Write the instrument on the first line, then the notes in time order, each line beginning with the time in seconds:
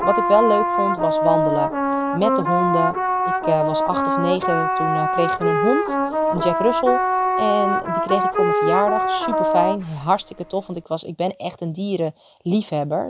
trombone
0.00 F4
0.97 D#4
1.71 C#4
2.20 C4
2.44 F4
2.94 F#4
3.42 D#4
3.91 C#4
4.41 F#4
5.40 G#4
5.87 C#4
6.11 D#4
6.38 E4
6.85 F#4
7.84 E4
8.08 F#4
8.35 G#4
8.86 F#4
9.21 E4
9.29 D#4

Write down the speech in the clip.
Wat ik wel leuk vond, was wandelen met de honden. Ik uh, was acht of negen, toen uh, kregen we een hond, een Jack Russell. En die kreeg ik voor mijn verjaardag. Super fijn, hartstikke tof, want ik, was, ik ben echt een dierenliefhebber.